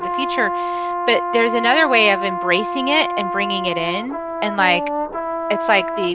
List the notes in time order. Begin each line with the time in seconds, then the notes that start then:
0.00 F4
4.11 E4
4.58 D4
5.13 E4